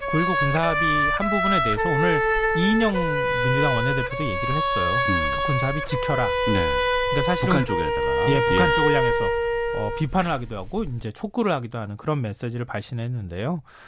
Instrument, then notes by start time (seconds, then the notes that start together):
oboe
0.00 C#5
0.61 D5
1.20 E5
1.76 A4
2.93 B4
4.10 C#5
5.89 B4
7.67 A#4